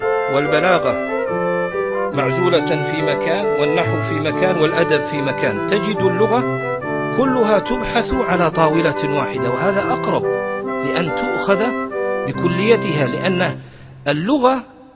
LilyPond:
<<
  \new Staff \with { instrumentName = "trumpet" } { \time 4/4 \tempo 4 = 141 f''2 e''4 d''4~ | d''4 e''4 fis''4 e''8 fis''16 g''16 | e''2 d''2 | b'4. c''8 d''4 e''4 |
d''4 a'4 b'4 c''4 | d''8 c''8 b'4 c''2 | d''4 e''4 f''4 e''4 | d''4 c''2. | }
  \new Staff \with { instrumentName = "horn" } { \time 4/4 c''4 d''4. c''4. | b'4 g'4 fis'4 b'4 | a'4. g'8 fis'4 a'4 | g'1 |
fis'4 a'4 g'2 | a'4 g'2.~ | g'1~ | g'8 f'8 e'2. | }
  \new Staff \with { instrumentName = "trombone" } { \time 4/4 a'4 g'4. a'16 ais'16 a'4 | g'8 f'8 e'4 d'2~ | d'8 b8 cis'4 a4 d'4~ | d'4 e'4 d'4 c'8 b8 |
a4 d'2 e'4 | d'2 e'2 | b4 c'4 d'4 c'4 | b4 g2. | }
  \new Staff \with { instrumentName = "tuba" } { \time 4/4 a4 b4 c'4 f4 | g4 c4 d4 g4 | a4 a,4 d4 fis4 | g4 e4 b,4 c4 |
d4 fis4 g4 fis8 e8 | fis4 g4 c4 e4 | g4 c'4 b4 c'4 | g4 c2. | }
>>